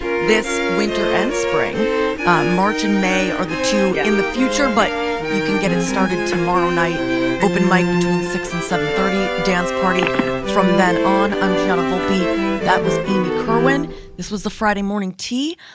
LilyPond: <<
  \new Staff \with { instrumentName = "violin" } { \time 4/4 \tempo 4 = 138 ais'4 f''4 dis''4 cis''4 | c''4 gis''4 g''2 | gis''4 g''4 f''2 | g''4 gis''2 g''4~ |
g''4 a''2~ a''8 g''8 | f''2 e''2 | d''4 c''4 d''4 e''4~ | e''4 d''8 c''8 b'8 a'8 g'4 | }
  \new Staff \with { instrumentName = "violin" } { \time 4/4 f'4 ais'4 c''4 ais'4 | a'4 ais'2. | c''4 g'4 c''4 ais'4~ | ais'4 gis'8 ais'8 c''2~ |
c''1 | d''2 c''2 | b'4 a'4 g'2 | c''8 b'8 a'8 g'8 fis'4 e'4 | }
  \new Staff \with { instrumentName = "viola" } { \time 4/4 cis'8 dis'8 f'2. | dis'4 f'4 dis'2~ | dis'2. d'4 | dis'8 d'8 c'4 f'2 |
e'4 f'2~ f'8 g'8 | a'4 g'2.~ | g'8 f'8 e'4 d'4 c'8 d'8 | e'4 a4 b2 | }
  \new Staff \with { instrumentName = "cello" } { \time 4/4 ais8 c'8 cis'4 a4 ais4 | c'4 d'4 dis'4 d'4 | c'4 ais4 gis4 ais4 | dis4 f8 g8 gis8 ais8 c'4 |
c4 f2 f'8 e'8 | d'8 c'8 b4 c'4 c4 | g4 a4 b4 c'8 b8 | a8 g8 fis8 e8 dis4 e4 | }
>>